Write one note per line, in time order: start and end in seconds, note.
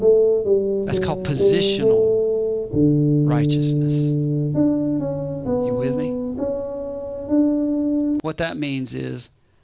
0.00 0.44 A3
0.44 0.90 G3
0.90 1.36 F#3
1.38 1.79 G3
1.79 2.70 A3
2.72 4.54 D3
4.54 4.99 D4
4.99 5.45 C#4
5.45 6.36 B3
6.37 7.28 C#4
7.28 8.19 D4